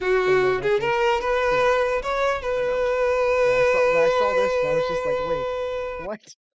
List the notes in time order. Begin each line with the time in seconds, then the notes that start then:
0.00 F#4
0.62 G#4
0.80 A#4
1.21 B4
2.02 C#5
2.41 B4